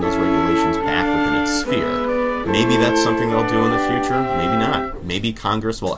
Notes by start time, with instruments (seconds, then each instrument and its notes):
0.00 double bass C#4, viola E4, flute A4, oboe E5
0.82 viola D4, double bass D4, oboe F5
1.64 double bass G#3, viola B3, flute B4, oboe E5
2.07 oboe D5
2.44 double bass A3, viola E4, flute A4, oboe C5
3.29 double bass B3, viola D4, oboe D5
3.68 flute G4
4.11 double bass C4, viola C4, oboe E5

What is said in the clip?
those regulations back within its sphere. Maybe that's something they'll do in the future. Maybe not. Maybe Congress will